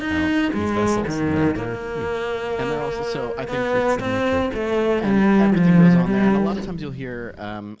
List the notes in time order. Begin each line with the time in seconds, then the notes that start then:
0.00 D#4
0.53 G#3
1.07 D#3
1.55 A#3
3.48 B3
3.99 C4
4.53 A3
5.03 G3
5.55 F3
6.05 G3